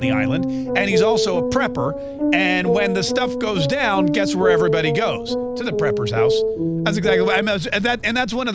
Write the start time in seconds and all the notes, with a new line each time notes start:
0.00 C4
0.66 B3
0.90 A3
1.32 B3
1.76 C#4
2.18 D4
2.64 A#3
3.07 B3
3.55 C#4
3.94 D4
4.40 A3
4.84 A#3
5.27 B3
5.70 G#3
6.14 A3
6.55 E3
7.03 A3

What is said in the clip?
the island, and he's also a prepper. And when the stuff goes down, guess where everybody goes? To the prepper's house. That's exactly what I mean. And that and that's one of